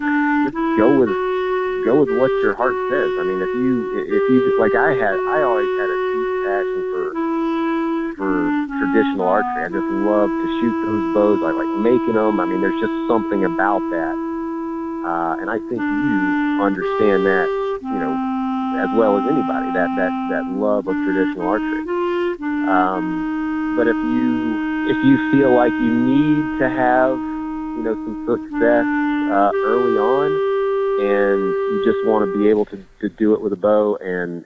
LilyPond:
\new Staff \with { instrumentName = "clarinet" } { \time 4/4 \tempo 4 = 59 d'8 e'8 fis'4 g'8 fis'4. | g'4 fis'2 e'4 | d'8 cis'8 b8 e'2~ e'8~ | e'2.~ e'8 d'8~ |
d'8 g'4 c'2~ c'8~ | c'8 d'8 dis'8 f'8 d'8 dis'4.~ | dis'1 | d'4 g'2. | }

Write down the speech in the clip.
just go with go with what your heart says. I mean, if you if you like I had I always had a deep passion for for traditional archery. I just love to shoot those bows. I like making them. I mean, there's just something about that. Uh, and I think you understand that, you know, as well as anybody, that, that, that love of traditional archery. Um, but if you, if you feel like you need to have, you know, some success uh, early on, and you just want to be able to, to do it with a bow and,